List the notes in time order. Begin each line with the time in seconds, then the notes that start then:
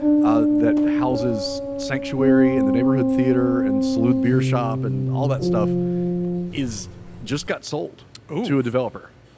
0.00 D4
1.10 C#4
2.18 C4
4.31 C3
5.40 F3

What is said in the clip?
uh, that houses Sanctuary and the neighborhood theater and Salud Beer Shop and all that stuff is just got sold to a developer.